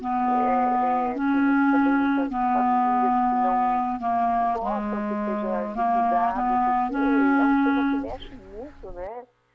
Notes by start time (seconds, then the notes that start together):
0.00 B3
1.15 C#4
2.29 B3
4.00 A#3
4.61 G#3
5.75 A#3
6.34 B3
6.90 C#4